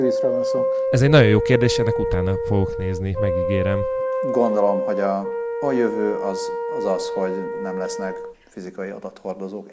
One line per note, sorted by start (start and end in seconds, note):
0.00 1.04 C5
1.04 3.13 A#4
3.13 5.21 C5
5.21 8.37 A#4